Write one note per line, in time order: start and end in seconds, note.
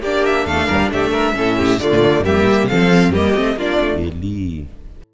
0.00 0.46 A#3
0.00 1.33 D4
0.00 0.44 G4
0.00 0.25 D5
0.25 0.45 E5
0.45 0.68 A3
0.45 0.66 A4
0.45 0.90 F5
0.66 0.90 G3
0.66 0.89 A#4
0.90 1.35 A3
0.90 1.11 G4
0.90 1.79 E5
1.11 1.33 A#4
1.33 1.79 A2
1.33 1.78 C#4
1.33 1.57 A4
1.57 1.80 G4
1.79 2.23 D3
1.79 2.24 A3
1.79 2.23 F4
1.79 2.23 D5
2.23 2.68 G3
2.23 2.69 A#3
2.23 2.68 G4
2.23 2.67 E5
2.67 3.12 F3
2.67 3.13 C4
2.67 3.11 A4
2.67 3.12 F5
3.11 3.35 G3
3.11 3.35 A#3
3.11 3.55 G4
3.11 3.59 D#5
3.35 3.56 A3
3.35 3.57 C4
3.56 3.78 A#3
3.56 4.03 D4
3.56 4.01 F4
3.56 4.04 D5
3.80 4.02 A3